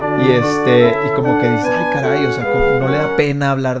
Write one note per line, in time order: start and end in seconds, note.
0.00 0.40 D3
0.00 0.40 D4
0.00 0.40 F#4
0.00 0.79 D5
0.40 0.81 D4
0.40 0.80 F#4
0.40 1.61 A4
0.79 1.22 C#4
0.79 1.22 E4
0.79 1.19 E5
1.22 1.61 D4
1.22 2.02 D4
1.22 1.64 F#5
1.61 2.01 B3
1.61 2.00 B4
1.61 2.04 G#5
2.00 2.40 A3
2.00 2.42 C#4
2.00 2.40 F#4
2.00 2.40 F#5
2.40 2.80 G#3
2.40 2.82 B3
2.40 2.83 G#4
2.40 2.80 F5
2.80 3.20 F#3
2.80 3.22 C#4
2.80 3.22 A#4
2.80 3.20 F#5